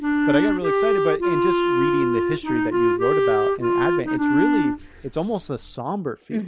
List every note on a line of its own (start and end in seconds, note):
0.00 0.59 D4
0.60 1.19 G4
1.19 2.38 F4
2.43 2.69 D#4
2.69 2.98 F4
2.98 3.57 G4
3.59 4.03 F4
4.03 4.17 D#4
4.17 4.76 D4